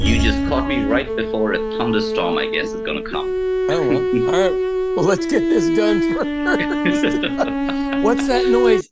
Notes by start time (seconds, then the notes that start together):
0.00 C#4
1.06 A3
3.11 F#4
5.17 E4
6.21 D4
7.26 C#4
8.30 F#4